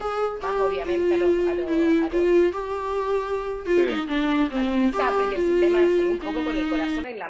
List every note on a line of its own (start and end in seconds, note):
0.00 0.40 G#4
0.41 0.83 G4
0.85 1.67 F4
1.67 2.09 E4
2.12 2.52 F4
2.52 3.66 G4
3.66 3.87 F4
3.88 4.07 D#4
4.07 4.49 D4
4.50 4.92 C4
4.93 5.35 G4
5.35 6.18 F4
6.22 7.04 D#4